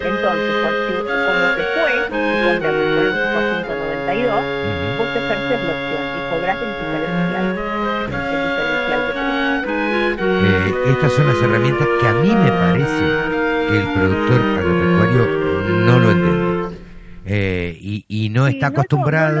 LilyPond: <<
  \new Staff \with { instrumentName = "oboe" } { \time 4/4 \tempo 4 = 115 dis''2 f''4 fis''4 | gis''4 fis''2 f''4~ | f''1~ | f''2~ f''8 dis''4 f''8~ |
f''4. fis''4 gis''4 fis''8~ | fis''8 dis''2 d''4 dis''8~ | dis''8 fis''4 f''4. dis''4 | cis''4. c''2~ c''8 | }
  \new Staff \with { instrumentName = "clarinet" } { \time 4/4 c''2 cis''2 | c''4 ais'4 c''4 cis''4~ | cis''1~ | cis''2. c''8 cis''8~ |
cis''2~ cis''8 b'4 ais'8~ | ais'8 b'2 ais'4.~ | ais'1~ | ais'2. a'4 | }
  \new Staff \with { instrumentName = "clarinet" } { \time 4/4 gis'2. ais'4 | dis'8 f'8 fis'4 gis'2~ | gis'1~ | gis'1~ |
gis'4. cis'4 dis'8 f'8 fis'8~ | fis'4. f'2 ais8~ | ais8 dis'2 d'8 dis'4 | f'4 g'4 f'2 | }
  \new Staff \with { instrumentName = "cello" } { \time 4/4 gis2 cis'8 c'8 ais4 | gis4 dis4 gis4 cis4~ | cis1~ | cis4 dis8 f8 fis8 gis4 cis'8~ |
cis'8 b4 ais4 gis4 fis8~ | fis8 b4 gis4 ais4 fis8 | f8 dis4 ais4. gis8 g8 | f4 dis4 f2 | }
>>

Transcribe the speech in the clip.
Entonces, si- como se fue, suponte, suponete que se fue a 192, Ujú, vos ejerces la opción y cobrás el diferencial, claro. el diferencial de precio. Eh, estas son las herramientas que a mí me parece que el productor agropecuario no lo entiende. Eh, y, y no Sí, está acostumbrado.